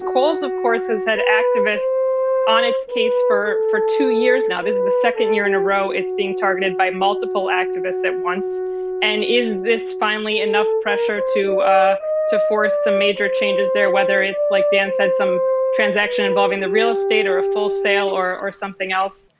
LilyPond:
\new Staff \with { instrumentName = "horn" } { \time 4/4 \tempo 4 = 105 fis'2 b'4 c''4~ | c''4 b'4 a'2 | b'4 a'8 g'8 fis'2~ | fis'1~ |
fis'2 a'4 ais'8 c''8 | d''4 dis''4 d''4 c''4~ | c''4 d''4 c''2 | b'4 g'2. | }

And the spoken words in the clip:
Kohl's, of course, has had activists on its case for, for two years now. This is the second year in a row it's being targeted by multiple activists at once. And is this finally enough pressure to uh, to force some major changes there? Whether it's like Dan said, some transaction involving the real estate or a full sale or or something else.